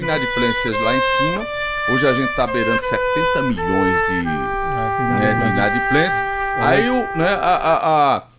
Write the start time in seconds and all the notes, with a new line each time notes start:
0.02 B4
0.71 C5
1.39 D5
2.46 C5
2.81 B4
3.56 A4
4.24 G4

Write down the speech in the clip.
inadimplência lá em cima, hoje a gente está beirando 70 milhões de, É. né, de Inadimplentes. inadimplentes. Aí o, né, a, a, a,